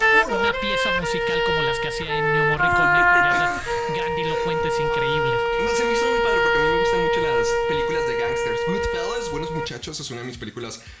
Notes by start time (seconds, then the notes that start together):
0.00 A4
0.28 A#4
0.52 C5
1.01 A#4
2.08 A4
2.57 F4
3.65 A#4